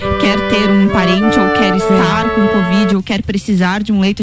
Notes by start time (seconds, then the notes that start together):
0.00 G3 G4 B4 D5
0.88 C#5 E5
1.16 D4 A4 D5 F#5
1.77 A3 C#5 E5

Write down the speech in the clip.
quer ter um parente ou quer estar com covid ou quer precisar de um leito